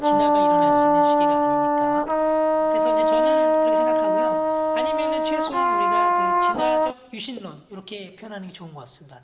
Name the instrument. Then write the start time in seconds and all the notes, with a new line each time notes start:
trombone
0.00 D4
2.07 D#4
5.51 F4
6.57 D#4